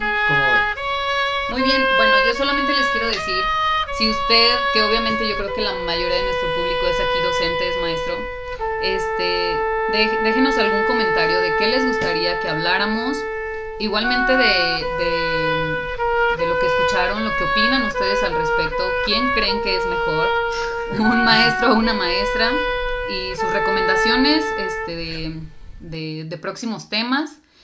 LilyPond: \new Staff \with { instrumentName = "oboe" } { \time 4/4 \tempo 4 = 77 gis'4 cis''4 c''4 cis''4 | dis''4 cis''2 b'4~ | b'2. a'4~ | a'1~ |
a'2 fis'4 b'4~ | b'8 ais'8 b'4 cis''4 b'8 ais'8 | b'8 cis''8 ais'2 fis'4 | b'2 a'2 | }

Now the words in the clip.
como ve. Muy bien, bueno, yo solamente les quiero decir, si usted, que obviamente yo creo que la mayoría de nuestro público es aquí docente, es maestro, este, déjenos algún comentario de qué les gustaría que habláramos, igualmente de, de, de lo que escucharon, lo que opinan ustedes al respecto, quién creen que es mejor, un maestro o una maestra, y sus recomendaciones este, de, de próximos temas.